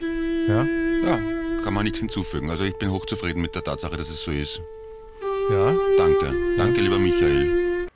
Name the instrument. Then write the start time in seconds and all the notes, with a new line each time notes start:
viola
0.00 E4
2.06 A4
5.22 G4
6.29 F4